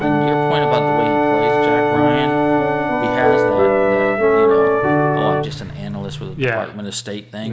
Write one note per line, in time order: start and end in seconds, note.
0.00 1.94 D3
0.00 4.19 D4
0.00 2.89 A4
0.00 3.55 F#5
1.94 2.57 D4
2.57 2.89 C#4
2.89 3.21 B3
2.89 4.18 B4
3.21 3.54 A3
3.56 4.17 G3
3.56 4.49 E5
4.17 4.82 A3
4.17 4.82 C#4
4.17 5.50 A4
4.49 5.46 D5
4.82 5.47 D3
4.82 5.47 F#4